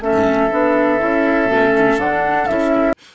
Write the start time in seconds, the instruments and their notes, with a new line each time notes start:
0.00 bassoon A3, clarinet C#4, oboe A4, flute E5
0.50 bassoon B3, clarinet D4
0.99 bassoon C#4, clarinet E4
1.50 bassoon A3, clarinet C#4
1.97 bassoon D4, clarinet D4, flute F#5
2.47 bassoon C#4, clarinet E4, flute E5